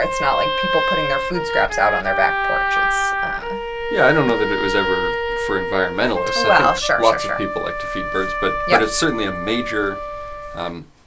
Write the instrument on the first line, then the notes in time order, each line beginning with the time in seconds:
oboe
0.00 C5
1.33 A#4
1.69 G#4
2.04 G4
3.41 A#4
6.15 C5
6.80 D5